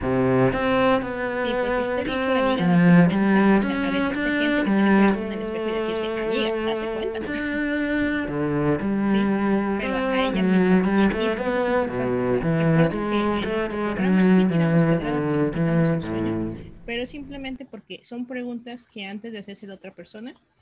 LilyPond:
\new Staff \with { instrumentName = "cello" } { \time 4/4 \tempo 4 = 116 c4 c'4 b2 | c'4 f4 g4 cis'4 | d'4 g4 a2~ | a2 d'2 |
d4 g2 c'4 | fis4 g8 a8 b4 b,4 | e4 gis4 a8 gis8 fis4 | e4 d4 e4 a,4 | }